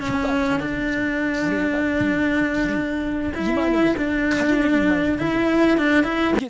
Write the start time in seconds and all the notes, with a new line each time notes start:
0.00 C#4
0.60 D4
3.34 E4
3.97 D4
5.18 E4
5.77 D4
6.03 E4